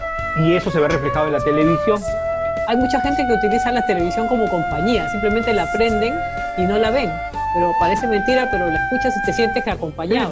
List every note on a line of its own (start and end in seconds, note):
0.00 0.65 E5
0.67 1.31 C#5
1.31 1.98 D5
2.01 2.67 E5
2.67 3.98 F#5
3.98 7.31 F5
7.33 7.99 A5
7.99 9.66 G5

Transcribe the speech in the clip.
Y eso se ve reflejado en la televisión. Hay mucha gente que utiliza la televisión como compañía, simplemente la prenden y no la ven. Pero parece mentira, pero la escuchas y te sientes acompañado.